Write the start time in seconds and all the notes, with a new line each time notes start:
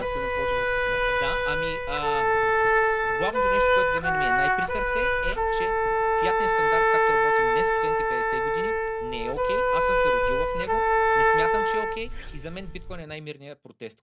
0.00 B4
2.02 A4
3.33 B4
4.02 F#4
4.68 B4
5.35 A4
9.36 B4
10.67 A4